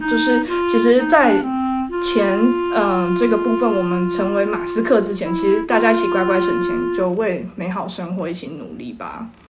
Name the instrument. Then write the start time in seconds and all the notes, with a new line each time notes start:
clarinet
0.00 D#4
0.46 F4
0.96 D#4
1.19 D4
1.42 C4
1.89 F4
5.21 E4
5.67 F4